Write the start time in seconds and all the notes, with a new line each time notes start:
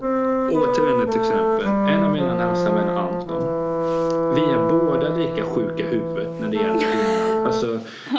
0.00 C4
0.53 B3
1.06 A3
1.63 G3
2.16 F3
3.25 E3
6.54 A3